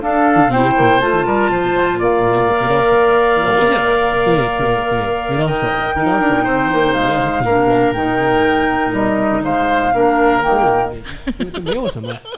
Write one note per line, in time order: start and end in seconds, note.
0.00 0.50 D4
0.00 0.48 D4
0.00 0.52 A4
0.00 0.51 F5
0.48 0.73 C4
0.48 1.00 E4
0.48 1.26 C5
0.48 1.00 G5
0.76 0.99 A#3
0.99 1.24 A3
0.99 2.49 F4
0.99 1.99 A5
1.26 1.51 G3
1.26 1.51 A#4
1.51 1.99 F3
1.51 1.99 C5
1.99 5.45 A#3
1.99 5.46 D5
1.99 5.47 F5
2.50 5.95 A#4
5.45 5.95 D#3
5.45 5.95 D#5
5.45 6.93 G5
5.95 7.44 D#4
5.95 6.19 D#4
5.95 6.43 A#4
6.19 6.44 D4
6.43 6.71 C4
6.43 7.43 C5
6.72 6.94 A#3
6.93 7.44 G#3
6.93 7.92 F5
7.44 7.94 A#3
7.44 7.95 D4
7.44 9.43 A#4
7.93 8.92 D#3
7.93 9.93 D#4
7.93 8.92 G5
8.92 9.42 G3
8.92 9.43 D#5
9.43 9.92 G#3
9.43 9.93 C5
9.43 10.41 F5
9.93 10.43 A#3
9.93 10.41 D4
9.93 10.93 A#4
10.41 10.95 D#3
10.41 10.90 A#3
10.41 10.91 G5